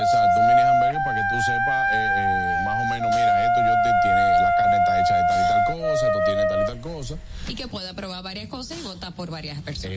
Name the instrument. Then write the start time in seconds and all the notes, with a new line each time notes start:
flute
0.00 F5
0.93 G5
2.98 F5
5.79 D#5